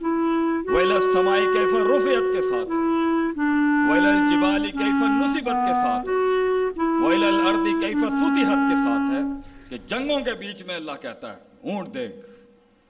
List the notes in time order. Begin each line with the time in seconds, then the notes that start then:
0.00 E4
0.64 F#4
2.66 E4
3.34 D4
4.72 C#4
5.41 B3
6.03 F#4
6.76 E4
7.89 D4
8.05 C#4